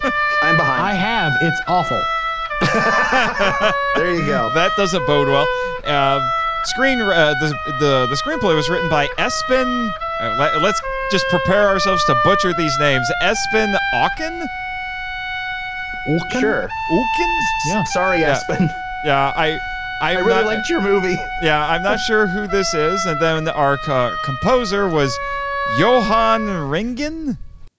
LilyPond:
\new Staff \with { instrumentName = "oboe" } { \time 4/4 \tempo 4 = 72 d''4 fis''4 e''4 d''4 | cis''4 dis''4 b'4 e''4 | fis''4 dis''4 b'4 dis''4 | e''4 c''4 d''4 e''8 f''8 |
g''4 fis''2. | a''4. g''8 fis''2~ | fis''2. e''4 | dis''2 cis''2 | }